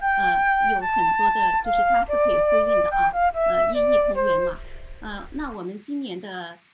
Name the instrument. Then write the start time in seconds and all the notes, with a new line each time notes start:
flute
0.00 G5
0.81 A5
1.64 F5
2.08 D5
2.91 G5
3.12 F5
3.33 E5
3.74 D5
4.14 C5